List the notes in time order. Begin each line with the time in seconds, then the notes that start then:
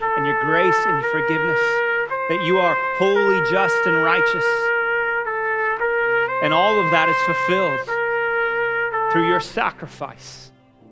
0.00 A4
1.01 A#4
2.10 C5
3.15 A#4
5.25 A4
5.80 A#4
6.28 C5
7.87 A#4
8.91 A4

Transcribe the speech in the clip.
and your grace and your forgiveness? That you are holy, just, and righteous. And all of that is fulfilled through your sacrifice.